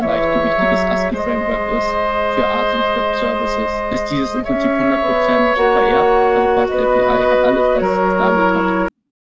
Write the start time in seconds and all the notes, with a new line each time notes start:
0.00 E3 G#4 C#5 E5
0.56 F#3
1.12 G#3 C5 D#5
4.44 C#4 C#5 E5
5.01 B3
5.56 A#3 F#4 F#5
6.67 B3 B4 D#5
7.77 F#3 A#4 C#5
8.33 E4